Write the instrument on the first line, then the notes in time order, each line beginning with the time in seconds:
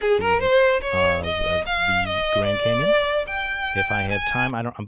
violin
0.01 G#4
0.20 A#4
0.40 C5
0.81 C#5
1.23 D#5
1.66 F5
2.05 D#5
2.44 D5
3.26 G5
4.09 G#5